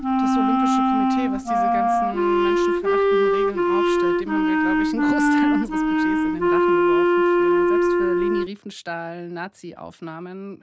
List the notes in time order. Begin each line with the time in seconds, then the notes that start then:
0.00 C4
1.44 A#3
2.13 F4
2.82 G4
3.53 F4
4.24 D#4
4.93 D4
5.68 D#4
6.37 F4